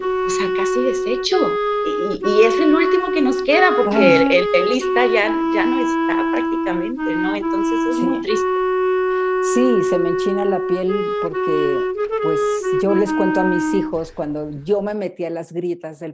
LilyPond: \new Staff \with { instrumentName = "clarinet" } { \time 4/4 \tempo 4 = 138 fis'2. gis'4~ | gis'4 fis'2. | gis'4 cis'4 gis'4 fis'4 | e'1 |
dis'4 e'2 fis'4~ | fis'1~ | fis'4 gis'4 fis'4. gis'16 a'16 | gis'4 fis'8 e'8 dis'2 | }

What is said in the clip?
o sea, casi deshecho. Y, es el último que nos queda porque el, el, lista ya, ya no está prácticamente, ¿no? Entonces es muy triste. Sí, se me enchina la piel porque pues yo les cuento a mis hijos cuando yo me metía a las gritas del